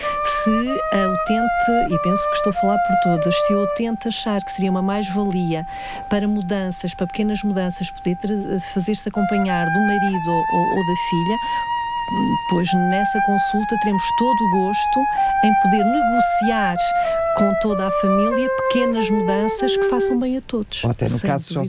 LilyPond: \new Staff \with { instrumentName = "flute" } { \time 4/4 \tempo 4 = 95 d''4 dis''4 f''4 d''4 | f''4 d''4 g''2~ | g''1~ | g''2~ g''8 f''8 g''4 |
a''4 ais''2. | g''4. gis''8 ais''4 gis''4 | g''4 f''4 g''8 f''8 e''4 | d''4 c''4 a'4 g'4 | }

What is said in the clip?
Se a utente, e penso que estou a falar por todas, se o utente achar que seria uma mais-valia para mudanças, para pequenas mudanças, poder fazer-se acompanhar do marido ou, ou da filha, pois nessa consulta teremos todo o gosto em poder negociar com toda a família pequenas mudanças que façam bem a todos. Ou até no caso dúvida.